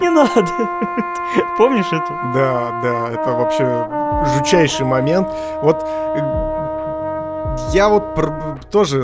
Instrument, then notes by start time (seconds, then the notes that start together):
trombone
0.00 F4
3.12 D#4
3.89 D4
4.70 D#4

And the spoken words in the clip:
не надо. Помнишь это? Да, да, это вообще жучайший момент. Вот э, я вот тоже,